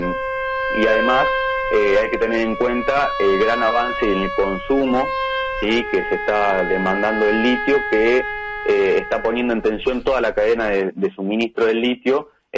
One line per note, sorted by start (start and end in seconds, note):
0.00 2.40 C5
2.40 4.83 C#5
4.85 5.66 C5
5.66 9.72 G#4